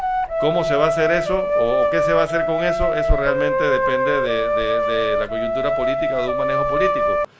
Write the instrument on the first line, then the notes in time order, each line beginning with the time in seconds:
flute
0.00 F#5
0.28 E5
1.25 D5
2.26 E5
3.26 C5
4.26 D5
5.27 E5
6.27 D5